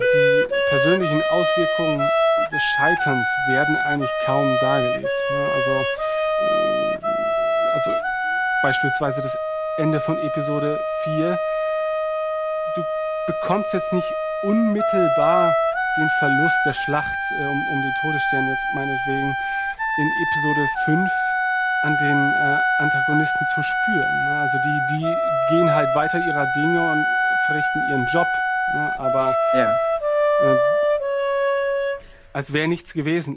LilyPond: \new Staff \with { instrumentName = "clarinet" } { \time 4/4 \tempo 4 = 60 b'8 cis''8 dis''4 e''8 gis''8 fis''4 | dis''4 cis''4 dis''4 e''4 | fis''4 dis''2.~ | dis''2~ dis''8. e''4 fis''16~ |
fis''8. g''2. a''16~ | a''8. fis''2.~ fis''16~ | fis''4 e''4 fis''2~ | fis''4 e''4 d''4 cis''4 | }